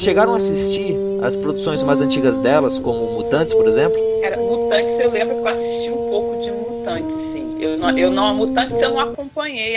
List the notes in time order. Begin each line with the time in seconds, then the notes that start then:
0.00 G3
1.74 C4
2.85 A#3
3.47 A3
4.34 A#3
6.95 D#4
7.83 C4
8.70 A#3